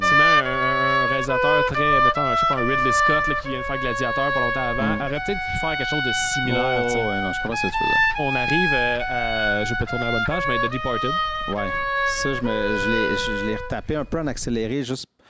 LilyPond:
\new Staff \with { instrumentName = "oboe" } { \time 4/4 \tempo 4 = 140 d''4 cis''2 b'4 | d''4 e''4 d''2 | cis''1 | fis''1~ |
fis''4. gis''8 a''4 gis''4~ | gis''4 fis''2 f''4 | cis''4 dis''2 cis''4~ | cis''4 b'2. | }